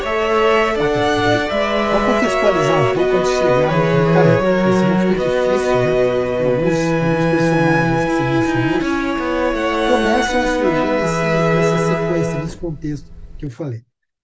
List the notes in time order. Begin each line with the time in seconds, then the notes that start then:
0.00 A3 A4 C#5 E5
0.74 D4 D5 F#5
1.49 G#3 B4 E5
2.23 A#3 F#4 C#5
2.95 B3 B4 D#5
3.68 E3 G#4 C#5
4.39 F#3 F#4 A#4
5.17 B3 B4 D#5
5.88 B2
6.60 E3 E4 G#5
8.07 E4
8.45 D#4
8.80 C#4 C#5
9.18 B3
9.53 A3 F#5
10.27 B3 D#4 B4
10.63 E5
11.01 E3 G#4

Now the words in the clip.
Bacana, Rodrigo. Vamos contextualizar um pouco antes de chegar no, no Canuto, porque senão fica difícil, né? Alguns, alguns personagens que você mencionou começam a surgir nesse, nessa sequência, nesse contexto que eu falei.